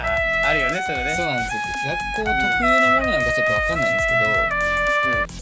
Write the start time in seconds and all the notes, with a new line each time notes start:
0.02 E5
0.74 F#5
1.49 G#5
2.25 F#5
2.62 E5
3.00 D#5
3.75 E5
4.50 D5